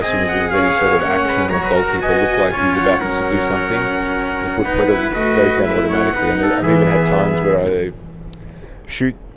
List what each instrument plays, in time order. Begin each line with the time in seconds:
0.00 double bass C4, cello G#4, trumpet D#5 G#5
0.28 trumpet F#5
0.50 double bass C#4, trumpet C#5 F5
0.75 double bass B3
0.99 double bass A#3, cello C#4, trumpet F#5
1.24 double bass G#3, trumpet B4
1.49 double bass F#3, cello F#4, trumpet C#5 A#5
1.63 trumpet B4
1.75 trumpet A#4
2.00 double bass B3, trumpet D#5 G#5
2.50 double bass C#4, cello F4, trumpet C#5
2.75 trumpet F#5
3.00 double bass F#3, cello C#4, trumpet A#4
4.63 double bass B3, cello D#4, trumpet B4
4.87 cello E4
5.13 double bass A3, cello F#4, trumpet D#5
5.62 double bass G#3, cello E4, trumpet E5
5.88 double bass A3, trumpet C#5 F#5
6.11 double bass B3, cello D#4, trumpet B4
6.41 trumpet A4
6.61 double bass E3, cello B3, trumpet G#4 E5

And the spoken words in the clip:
As soon as there's any sort of action or goalkeeper look like he's about to do something, the foot pedal goes down automatically. And I've even had times where I shoot